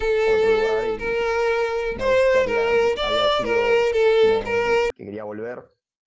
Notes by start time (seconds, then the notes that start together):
0.00 A4
0.98 A#4
1.99 C5
2.46 A#4
2.96 D5
3.44 A#4
3.92 A4
4.45 A#4